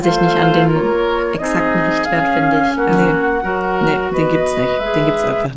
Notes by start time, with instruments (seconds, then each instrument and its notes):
0.00 bassoon A3, clarinet F4, oboe C5, flute F5
0.68 bassoon A#3, oboe A#4, flute C#5
1.38 bassoon C4, clarinet D#4, oboe G#4, flute D#5
2.04 clarinet C#4, bassoon C#4, flute F5
2.75 bassoon A#3, oboe F#4, flute F#5
3.42 bassoon F#3, clarinet F#4, oboe A#4
4.11 bassoon B3, oboe B4, flute D#5
4.78 bassoon G#3, clarinet G#4, flute E5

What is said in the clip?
sich nicht an den exakten Richtwert, finde ich. Ähm, nee. nee, den gibt es nicht. Den gibt es einfach